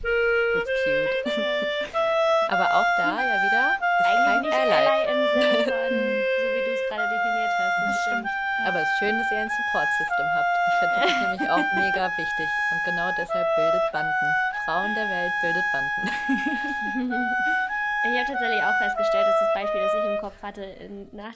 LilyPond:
\new Staff \with { instrumentName = "clarinet" } { \time 4/4 \tempo 4 = 95 ais'4 c''4 d''4 e''4 | f''4 g''4 f''4 dis''4 | d''4 c''2 f''4~ | f''4 g''2 gis''4 |
f''2 g''4 gis''4~ | gis''4 e''4 fis''4 gis''4~ | gis''2. fis''4 | gis''4 fis''4 e''4 dis''4 | }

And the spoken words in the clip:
Das ist cute. Danke. Aber auch da ja wieder ist Eigentlich kein nicht Ally. Ally im Sinne von, so wie du es gerade definiert hast. Das, Das stimmt. Ja. Aber es ist schön, dass ihr ein Support-System habt. Ich finde das nämlich auch mega wichtig. Und genau deshalb bildet Banden. Frauen der Welt bildet Banden. Ich habe tatsächlich auch festgestellt, dass das Beispiel, das ich im Kopf hatte, in, nach